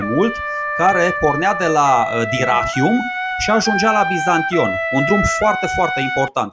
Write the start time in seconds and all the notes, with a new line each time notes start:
0.00 D5
1.84 E5
2.73 F#5
3.64 G5
4.51 E5
5.41 F#5